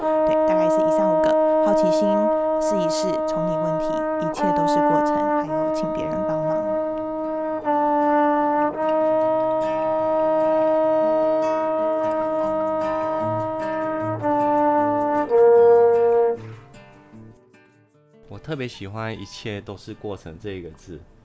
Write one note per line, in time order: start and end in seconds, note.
0.00 4.36 D#4
4.37 5.45 D4
5.45 7.63 D#4
7.63 8.72 D4
8.73 14.19 D#4
14.19 15.28 D4
15.28 16.37 A#3